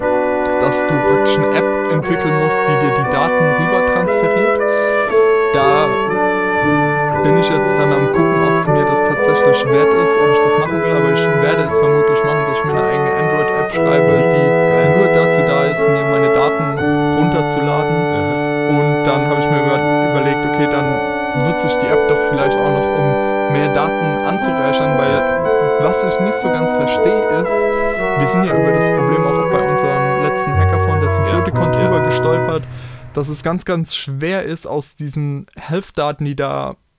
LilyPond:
<<
  \new Staff \with { instrumentName = "trumpet" } { \time 4/4 \tempo 4 = 59 b'2 cis''4 d''4 | e''8 d''8 cis''4 d''4 b'4 | cis''8 d''4 cis''4 b'4 cis''8~ | cis''8 dis''4 e''2~ e''8~ |
e''8 fis''2.~ fis''8~ | fis''2 g''2~ | g''4 fis''2 e''4 | dis''8 cis''2~ cis''8 b'4 | }
  \new Staff \with { instrumentName = "horn" } { \time 4/4 fis'4 b'4 ais'4 b'4~ | b'4 a'2 g'4~ | g'8 a'8 b'8 a'4 gis'4 a'8~ | a'4. gis'2 a'8~ |
a'1~ | a'4 b'2. | c''2 b'4. ais'8 | b'2 ais'4 fis'4 | }
  \new Staff \with { instrumentName = "trombone" } { \time 4/4 d'2 fis'2 | e'2 d'2 | e'8 d'8 b8 cis'8 d'8 e'4.~ | e'8 fis'4 b2 cis'8~ |
cis'8 d'2.~ d'8~ | d'1 | e'2 dis'4 e'8 fis'8 | gis'4 fis'4. e'8 dis'4 | }
  \new Staff \with { instrumentName = "tuba" } { \time 4/4 b4 g4 fis4 b4 | gis4 a8 g8 fis8 d8 g8 fis8 | e8 fis8 gis8 a4 e4 a8~ | a8 fis4 e2 a8~ |
a8 d2. d'8~ | d'8 cis'8 b8 a8 g2 | c'8 b8 a4 b8 a8 gis8 fis8 | e4 fis4 fis,4 b,4 | }
>>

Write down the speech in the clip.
dass du praktisch eine App entwickeln musst, die dir die Daten rüber transferiert. Da bin ich jetzt dann am gucken, ob es mir das tatsächlich wert ist, ob ich das machen will, aber ich werde es vermutlich machen, dass ich mir eine eigene Android-App schreibe, Mhm, die geil. nur dazu da ist, mir meine Daten runterzuladen. Aha. Und dann habe ich mir über, überlegt, okay, dann nutze ich die App doch vielleicht auch noch, um mehr Daten anzureichern, weil Ja. was ich nicht so ganz verstehe ist, wir sind ja über das Problem auch bei unserem letzten Hackathon, der Symbioticon, Ja, drüber gestolpert, dass es ganz, ganz schwer ist, aus diesen Health-Daten, die da